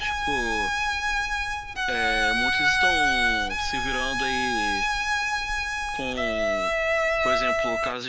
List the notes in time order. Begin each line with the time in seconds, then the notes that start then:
0.00 G#5
1.75 F#5
3.49 G#5
6.16 E5